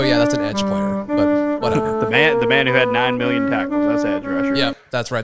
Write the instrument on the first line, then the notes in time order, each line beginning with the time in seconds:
bassoon
0.00 D4
0.51 G3
1.07 D4
1.60 A3
2.11 A#3
2.65 B3
3.17 C#4
3.69 D4
4.22 C#4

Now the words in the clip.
yeah, that's an edge player, but whatever. the man, the man who had nine million tackles. That's edge rusher. yep, that's right.